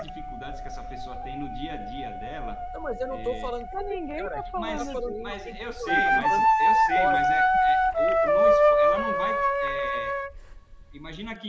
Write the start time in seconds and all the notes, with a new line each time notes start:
0.00 F#5
5.86 G5
6.22 A5
6.88 F#5
7.93 E5
8.26 D5
8.95 C#5